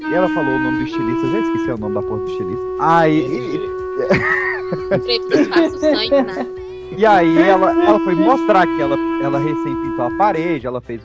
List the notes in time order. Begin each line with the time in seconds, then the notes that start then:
0.00 D#4
0.89 E4
1.75 F#4
7.06 E4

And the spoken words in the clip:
E ela falou o nome do estilista. Já esqueci o nome da porra do estilista. Aí. Preto disfarça o sangue, né? E aí ela, ela foi mostrar que ela, ela recém pintou a parede, ela fez